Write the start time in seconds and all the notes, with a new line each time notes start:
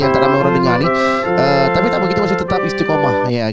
0.00 C4 E4 G4 C5
0.38 F3 F4 A4
0.64 B4 D5
0.81 C4 G4 C5 E5
1.22 F3 A4 F5
2.47 G3 G4 D5
2.90 D4 B4